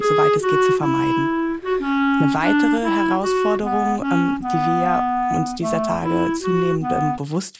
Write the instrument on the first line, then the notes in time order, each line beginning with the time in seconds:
clarinet
0.00 G#4
0.40 F#4
0.79 E4
1.62 F#4
1.79 C#4
2.39 D4
2.81 E4
3.20 F#4
3.61 B3
3.99 C#4
4.41 B3
5.60 A3
6.01 E4
6.40 F#4
6.79 B3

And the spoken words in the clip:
soweit es geht, zu vermeiden. Eine weitere Herausforderung, ähm, die wir uns dieser Tage zunehmend ähm, bewusst